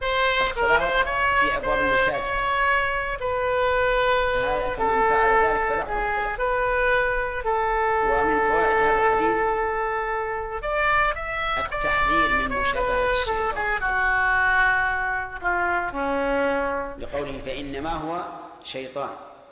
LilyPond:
\new Staff \with { instrumentName = "oboe" } { \time 4/4 \tempo 4 = 113 c''4 ais'8 c''8 cis''4 c''4 | cis''2 b'2~ | b'4 a'2 gis'4 | b'2 a'2~ |
a'1 | d''4 e''4 d''4. cis''8 | b'4 a'8 gis'8 fis'2~ | fis'4 f'4 cis'2 | }